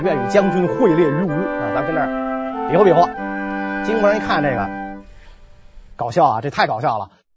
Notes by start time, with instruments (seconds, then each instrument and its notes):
0.00 bassoon G3, clarinet G4, oboe B4, flute G5
0.34 clarinet F4
0.62 bassoon A3, clarinet E4, oboe A4, flute C5
1.25 bassoon B3, clarinet D4, oboe G4, flute D5
1.89 bassoon C4, clarinet C4, flute E5
2.52 bassoon A3, oboe A4, flute F#5
3.12 bassoon G3, clarinet D4, oboe B4, flute G5